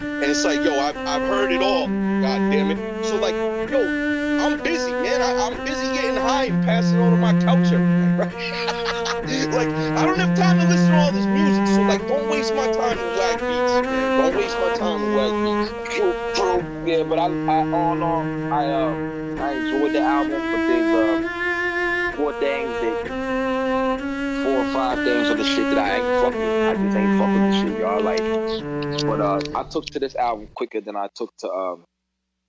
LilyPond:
\new Staff \with { instrumentName = "cello" } { \time 4/4 \tempo 4 = 65 d'4 c'4 g4 a4 | d'4 b4 c'4 f4~ | f4 ais4 dis4 f4 | g4 a4 ais8 b8 c'8 ais8 |
gis4 ais4 dis2~ | dis4 dis'4 e'4 f'4 | ais4 c'4 cis'4 d'8 cis'8 | b8 a8 g4 a4 d4 | }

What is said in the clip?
And it's like, yo, I've I've heard it all. God damn it. So like, yo, I'm busy, man. I, I'm busy getting high and passing on to my couch every night, right? like, I don't have time to listen to all this music. So like, don't waste my time with whack beats, man. Don't waste my time with whack beats. True, true. Yeah, but I, I all in all, I um, I enjoyed the album, but there's um, four things that, four or five things on the shit that I ain't fuck with. I just ain't fuck with the shit, y'all. Like, but uh, I took to this album quicker than I took to um,